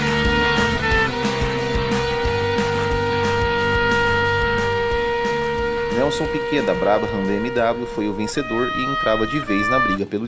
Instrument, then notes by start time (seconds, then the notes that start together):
oboe
0.00 A#4
0.81 A4
1.11 A#4
8.35 D#5
9.46 D5